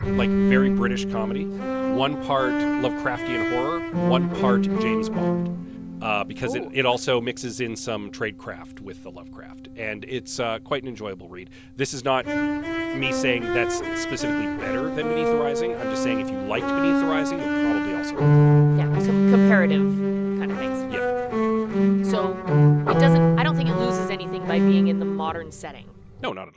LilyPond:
\new Staff \with { instrumentName = "double bass" } { \time 4/4 \tempo 4 = 76 g2 c'4 d'4 | e'4 f8 g8 a8 f8 c'4~ | c'1~ | c'2.~ c'8 d'8 |
e'8 c'8 f'8 e'8 d'8 c'8 ais4 | c'4 cis'4 d'4 d4 | g2 c'8 b8 a8 g8 | fis8 d8 e4 fis4 g4 | }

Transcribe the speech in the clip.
like very British comedy, Hmm. one part Lovecraftian horror, one part James Bond. Uh, because it, it also mixes in some tradecraft with the Lovecraft. And it's uh, quite an enjoyable read. This is not me saying that's specifically better than Beneath the Rising. I'm just saying if you liked Beneath the Rising, you'll probably also like the Laundry Yeah, Files. com- comparative kind of things. Yeah. So it doesn't. I don't think it loses anything by being in the modern setting, no, not at